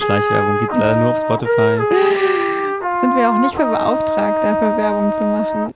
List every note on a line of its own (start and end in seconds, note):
0.00 0.70 G#4
0.70 1.42 D#4
1.44 1.79 A#4
1.79 2.14 G#4
2.15 2.81 G4
2.81 3.53 F4
3.56 5.69 D#4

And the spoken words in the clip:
Schleichwerbung gibt es leider nur auf Spotify. Sind wir auch nicht für beauftragt, dafür Werbung zu machen.